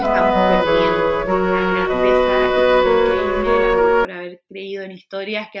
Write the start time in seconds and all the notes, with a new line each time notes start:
0.00 G#3 B3 B4 E5
0.31 F#3 D#5
0.63 E3 G#4 C#5
1.26 F#3 F#4 A#4
1.87 B2 B4 D#5
2.53 B3
2.83 A#3 C#5
3.16 G#3
3.44 A#3 C#5
3.76 A#4